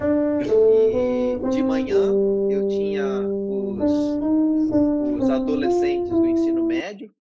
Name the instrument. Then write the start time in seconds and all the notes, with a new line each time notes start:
tuba
0.00 D4
0.47 A3
0.92 B3
1.43 C4
1.88 G3
3.79 D4
4.21 D#4
4.71 D4
5.19 C4
5.62 F4
6.10 E4